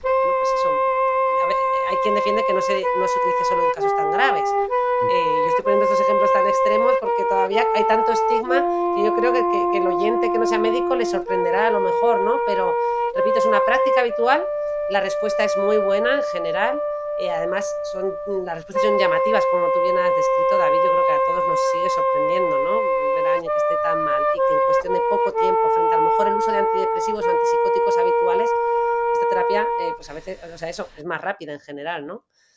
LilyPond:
\new Staff \with { instrumentName = "saxophone" } { \time 4/4 \tempo 4 = 64 c''2. b'4 | g'4 b'4 c''4. ais'8 | a'4 f'2. | ais'2 c''4 d''4~ |
d''1 | c''1~ | c''4 d''4 c''8 ais'8 a'4~ | a'4 ais'2. | }